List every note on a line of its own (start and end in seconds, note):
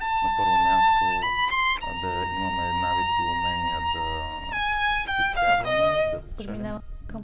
0.00 1.22 A5
1.22 1.49 B5
1.50 1.77 C6
1.80 4.52 A#5
4.52 5.06 G#5
5.07 5.34 G5
5.36 5.63 F5
5.64 6.19 D#5